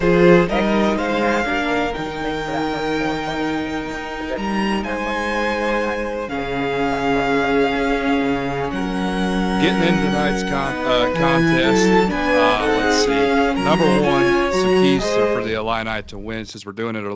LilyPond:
<<
  \new Staff \with { instrumentName = "violin" } { \time 4/4 \tempo 4 = 124 c''4 dis''4 f''2 | g''1~ | g''4 ais''4 gis''2~ | gis''4 f''2.~ |
f''2 fis''2~ | fis''2. gis''4 | a''4 gis''4 fis''4 f''4 | ais''4 gis''4 ais''4 dis''4 | }
  \new Staff \with { instrumentName = "violin" } { \time 4/4 gis'4 ais'4 c''4 ais'4~ | ais'1~ | ais'2 c''2~ | c''4 gis'2.~ |
gis'2 ais'2~ | ais'2 b'2 | a'4 b'4 a'8 gis'4. | ais'8 c''8 cis''2 c''4 | }
  \new Staff \with { instrumentName = "viola" } { \time 4/4 f'4 dis'2 d'4 | dis'1~ | dis'1~ | dis'4 cis'2.~ |
cis'1~ | cis'2 dis'4 e'4~ | e'4 d'4 dis'4 cis'4~ | cis'8 dis'8 f'4 fis'4 gis'4 | }
  \new Staff \with { instrumentName = "cello" } { \time 4/4 f4 g4 gis4 ais4 | dis1 | dis'4 g4 gis2~ | gis4 cis2. |
cis'4 cis4 fis2~ | fis2 b4 e4 | fis4 b4 c'4 cis'4 | fis4 cis'4 fis4 gis4 | }
>>